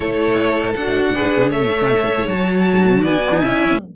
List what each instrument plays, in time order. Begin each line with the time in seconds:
0.00 cello A3, viola E4, violin A4 C#5
0.74 cello D4, violin F#5
0.80 viola F#4
1.14 viola G#4, violin B4
1.49 cello A3, viola A4, violin C#5 E5
2.27 cello F#3, viola F#4, violin A5
3.02 cello B3, violin D5 G#5
3.43 cello C#4, viola E4, violin E5